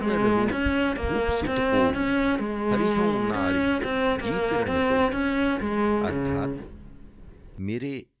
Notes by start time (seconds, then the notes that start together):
0.00 G#3
0.52 C#4
0.96 A#3
1.47 C4
1.94 C#4
2.39 G#3
3.34 C#4
3.83 C4
4.20 A#3
4.66 C4
5.12 C#4
5.60 G#3
6.09 C#3